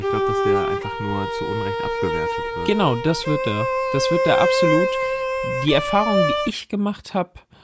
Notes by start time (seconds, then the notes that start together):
0.00 G4
0.81 A#4
3.24 C5
5.69 D5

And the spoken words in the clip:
Ich glaube, dass der einfach nur zu Unrecht abgewertet wird. Genau, das wird er. Das wird er absolut. Die Erfahrung, die ich gemacht habe,